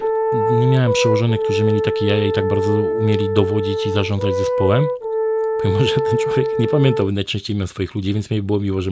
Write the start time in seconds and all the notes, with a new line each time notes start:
0.00 A4
0.84 B4
1.27 A4
4.17 B4
5.01 A4